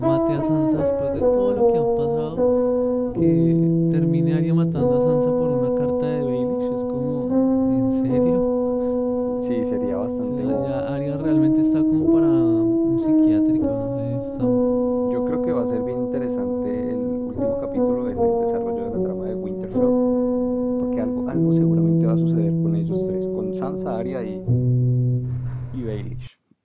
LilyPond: \new Staff \with { instrumentName = "tuba" } { \time 4/4 \tempo 4 = 76 e'8 dis'8 cis'8 b8 ais4 b4 | e2 b2~ | b4~ b16 c'4 b4.~ b16~ | b4~ b16 cis'4 dis'4 e'8.~ |
e'8 dis'8. cis'4 b4.~ b16~ | b2 cis'8 b8 ais4 | fis4 b2 e4~ | e4 fis2 b,4 | }